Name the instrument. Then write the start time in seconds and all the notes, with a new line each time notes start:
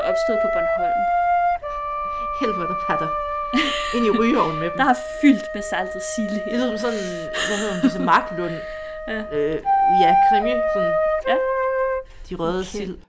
flute
0.00 E5
0.77 F5
1.61 D5
4.81 D#5
9.64 G5
10.41 D#5
11.23 C5